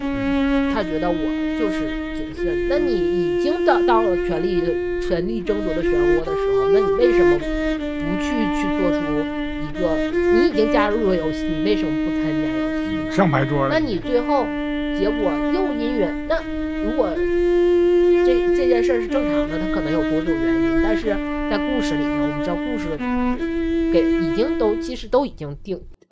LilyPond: \new Staff \with { instrumentName = "viola" } { \time 4/4 \tempo 4 = 77 cis'4 dis'2 f'4~ | f'2. dis'8 f'8 | g'4 f'8 dis'8 d'2~ | d'8 dis'8 f'8 d'8 dis'2~ |
dis'2 d'2~ | d'4 dis'4 f'2~ | f'8 d'8 dis'4 e'4 d'4~ | d'4. b8 e'2 | }